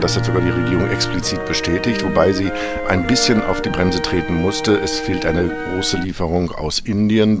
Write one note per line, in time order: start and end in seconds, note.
0.00 1.21 A#2
0.00 1.18 D4
0.00 1.20 F4
0.00 1.22 A#4
1.18 1.81 F#3
1.18 3.00 D#4
1.18 2.41 A#4
1.18 2.43 D#5
1.81 2.42 G3
2.42 3.02 G#3
2.42 3.03 C5
2.42 3.64 F5
3.02 3.63 A#3
3.02 3.63 D4
3.02 6.05 A#4
3.63 5.46 D#3
3.63 6.05 D#4
3.63 5.46 G5
5.46 6.05 D#4
5.46 6.05 F#5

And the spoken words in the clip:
Das hat sogar die Regierung explizit bestätigt, wobei sie ein bisschen auf die Bremse treten musste. Es fehlt eine große Lieferung aus Indien.